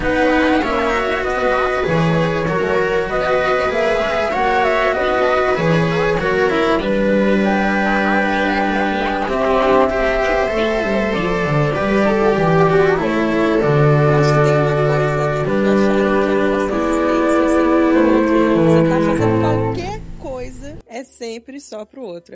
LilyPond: <<
  \new Staff \with { instrumentName = "flute" } { \time 4/4 \tempo 4 = 97 fis''4 e''4 dis''4 cis''4~ | cis''4 dis''4 e''4 fis''8 e''8 | dis''4 cis''2 b'4 | g''2. e''4~ |
e''2 d''2~ | d''4 cis''4 d''2~ | d''4 b'2 d''4~ | d''4 c''4 b'4 a'4 | }
  \new Staff \with { instrumentName = "viola" } { \time 4/4 b'4 cis''4 b'2 | ais'4 b'2 cis''4 | b'2 ais'4 b'4~ | b'2. g'4 |
c''2. b'8 a'8 | g'4 a'2.~ | a'4 g'2 e'4~ | e'1 | }
  \new Staff \with { instrumentName = "cello" } { \time 4/4 dis'4 cis'8 fis'4. gis'4 | fis'2 gis'4 fis'4~ | fis'4 gis'4 fis'8 e'8 d'4~ | d'2. c'4 |
g'4 a'2 g'4~ | g'8 fis'8 e'4 fis'2~ | fis'4 d'2 b4~ | b4. a4 gis8 c'4 | }
  \new Staff \with { instrumentName = "double bass" } { \time 4/4 b4 ais4 b4 e4 | fis4 b4 ais8 gis8 ais4 | b4 e4 fis4 g4~ | g2. c'8 d'8 |
c'8 b8 a8 g8 f8 d8 g4 | e4 a4 d2~ | d4 g2 gis4~ | gis4 a4 e4 a,4 | }
>>